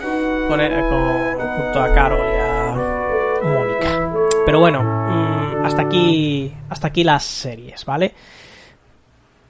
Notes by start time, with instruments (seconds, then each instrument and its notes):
0.00 tuba D#4, trombone F#4, horn B4, trumpet F#5
0.69 tuba E4, trombone E4, trumpet G#5
1.36 tuba B3, trombone D#4, trumpet F#5
1.72 horn A4
2.03 tuba C#4, trombone E4, trumpet E5
2.73 tuba B3, trombone F#4, horn B4, trumpet D5
3.09 tuba A3
3.40 tuba G#3, trombone E4, trumpet E5
3.78 tuba E3
4.11 tuba A3, horn A4, trumpet C#5
4.77 tuba A2, trombone C#4, horn E4, trumpet A4
5.47 tuba D3, trombone D4, horn F#4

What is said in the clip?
Eh, con, junto a Carol y a Mónica. Pero bueno, mm, hasta aquí, hasta aquí las series, ¿vale?